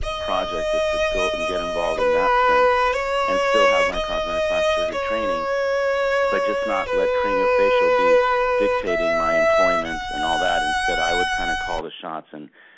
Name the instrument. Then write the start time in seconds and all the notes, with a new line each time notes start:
violin
0.03 D#5
1.98 B4
2.93 C#5
3.93 D#5
4.92 C#5
6.86 B4
8.86 E5
9.84 F#5